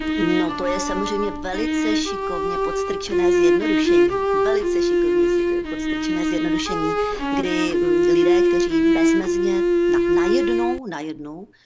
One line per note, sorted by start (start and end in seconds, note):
0.00 0.48 D#4
0.48 1.51 D4
1.53 2.05 D#4
2.05 3.07 G4
3.10 3.60 F4
3.60 3.85 D#4
3.85 4.09 F4
4.09 4.60 G4
4.62 5.64 F4
5.64 6.65 D#4
6.65 7.16 G#4
7.19 7.44 C#4
7.44 7.69 D#4
7.70 8.70 F4
8.70 9.21 E4
9.24 10.78 F4